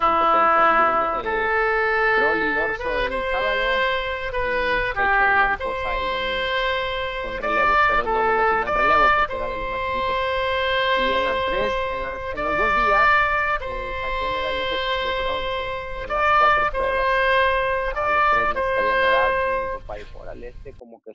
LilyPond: \new Staff \with { instrumentName = "oboe" } { \time 4/4 \tempo 4 = 97 e'2 a'2~ | a'8 b'8 c''2 b'4 | g'4 c''2. | d''4 a'4 d''4 c''4~ |
c''1 | d''2 c''2~ | c''2 d''4 c''4~ | c''4 d''4 c''2 | }